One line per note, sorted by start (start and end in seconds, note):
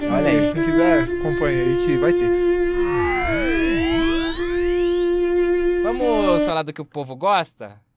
0.00 0.55 D4
0.55 1.07 E4
1.07 3.25 F4
3.26 4.35 E4
4.36 6.00 F4
6.00 6.51 D4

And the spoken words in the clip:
Olha aí. Quem quiser, acompanha aí que vai ter. Vamos falar do que o povo gosta?